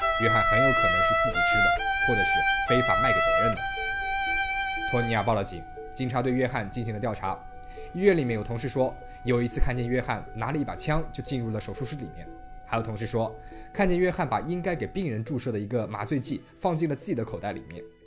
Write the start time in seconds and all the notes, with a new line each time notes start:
0.00 E5
1.34 F5
1.78 G5
2.67 E5
3.56 G5
5.31 F#5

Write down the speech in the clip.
约翰很有可能是自己吃的，或者是非法卖给别人的。托尼亚报了警，警察对约翰进行了调查。医院里面有同事说，有一次看见约翰拿了一把枪就进入了手术室里面，还有同事说看见约翰把应该给病人注射的一个麻醉剂放进了自己的口袋里面。